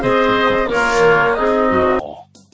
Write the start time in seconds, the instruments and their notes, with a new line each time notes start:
0.00 bassoon C4, clarinet G#4, oboe C5, flute D#5
0.66 oboe F4, clarinet A#4, flute C#5
0.74 bassoon A#3
1.34 bassoon C4, oboe D#4, clarinet G#4, flute D#5
1.69 clarinet F#4